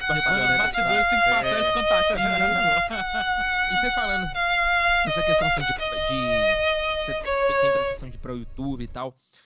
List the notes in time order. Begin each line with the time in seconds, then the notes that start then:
0.00 F#5
0.73 F5
1.43 D#5
2.16 F5
2.92 F#5
4.34 F5
5.06 D#5
5.41 F5
5.60 F#5
5.78 D#5
7.25 C#5